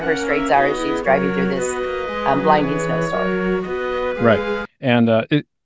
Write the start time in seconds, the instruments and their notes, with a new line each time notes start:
0.00 cello A#3, viola C#4, clarinet A#4, oboe F#5
0.28 oboe E5
0.51 cello B3, viola D#4, clarinet F#4, oboe D#5
0.76 viola E4, clarinet G#4
1.03 cello F#3, viola F#4, clarinet A#4, oboe C#5
1.55 cello B3, clarinet B4, oboe D#5
1.84 cello A#3
2.08 cello G#3, viola G#4
2.34 cello F#3
2.61 cello E3, oboe C#5
3.10 cello F#3, viola F#4, clarinet A#4
3.62 cello B3, clarinet B4, oboe D#5
4.15 cello G#3, viola G#4, oboe F5